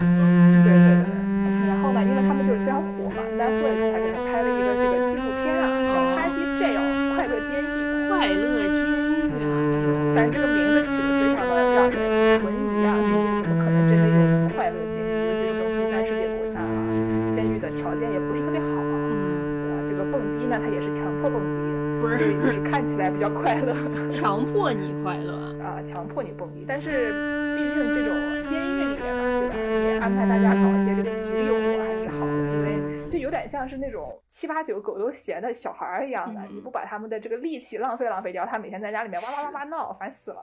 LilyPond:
\new Staff \with { instrumentName = "cello" } { \time 4/4 \tempo 4 = 58 f4 g2 a4 | b4 c'4 cis'4 d'4~ | d'4 d4 d'8 cis'8 b8 a8 | gis4 e4 a2 |
a,4 d2.~ | d1~ | d2 d'4. cis'8 | b8 a8 g4 a4 d4 | }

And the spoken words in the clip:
对对对。然后呢，因为他们就是非常火嘛，Netflix 还给他们拍了一个这个纪录片啊，叫哦《Happy Jail》快乐监狱。快乐监狱啊，哎呦，但这个名字起的非常的让人存疑啊，嗯毕竟怎么可能真的有快乐监狱？尤其是这种第三世界国家啊，监狱的条件也不是特别好，嗯，对吧？这个蹦迪呢，它也是强迫蹦迪，不所以就是是看起来比较快乐强迫你快乐啊，啊，强迫你蹦迪。但是毕竟这种监狱里面吧，对吧？你安排大家搞一些这个体力活还是好的，因为嗯就有点像是那种七八九狗都嫌的小孩儿一样的，嗯你不把他们的这个力气浪费浪费掉，他每天在家里面哇哇哇哇闹，烦死了。